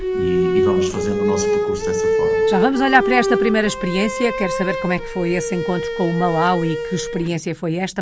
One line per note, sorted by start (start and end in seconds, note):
0.00 0.91 F#4
0.93 1.80 G#4
1.80 2.71 A4
2.73 3.63 G4
3.63 4.98 C5
4.98 7.25 A#4